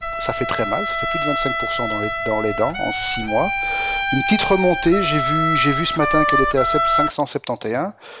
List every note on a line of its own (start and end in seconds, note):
0.01 2.73 E5
2.73 3.27 F#5
3.27 4.91 G5
4.91 5.99 E5
5.99 6.53 D5
6.56 7.10 E5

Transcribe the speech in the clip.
ça fait très mal, ça fait plus de 25% dans les, dans les dents en 6 mois. Une petite remontée, j'ai vu, j'ai vu ce matin qu'elle était à 571